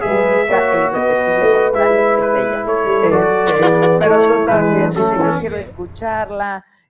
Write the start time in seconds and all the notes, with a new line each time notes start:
0.00 G#3 G#4 B4 E5
0.46 A#3 F#4 C#5
0.93 B3 B4 D#5
1.41 A3
1.73 G#3 E4 E5
2.20 B4
2.65 A3 A4 C#5
2.85 G3
3.10 F#3 F#4 D5
3.56 E3 B3 G#4
4.02 A3 E4 C#5
4.47 E3 G#3 B4
4.71 D4
4.92 F#3 A3 C#4 A4
5.15 E3 C#4